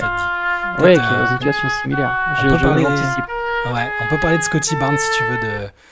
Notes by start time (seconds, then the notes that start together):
0.00 F4
0.93 F#4
1.40 G#4
1.91 F#4
2.82 F4
3.27 A#4
3.75 G#4
4.66 A4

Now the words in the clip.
ça te dit. Ouais, Peut-être, qui dans euh, une situation similaire. on Je, peut je parler- l'anticipe. Ouais, on peut parler de Scotty Barnes, si tu veux, de,